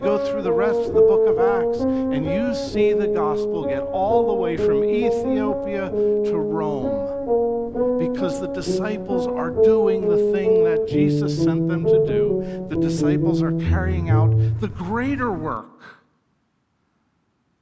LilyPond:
\new Staff \with { instrumentName = "tuba" } { \time 4/4 \tempo 4 = 132 cis'4 ais4 a4 ais4 | c'4 cis'4 gis2 | cis'4 ais4 gis4 ais8 c'8 | cis'4 gis2 cis'4 |
ais4 b4 cis'4 fis4 | b4 a4 gis4 a4 | d4 e4 a8 gis8 fis4 | e8 d8 e4 e,4 a,4 | }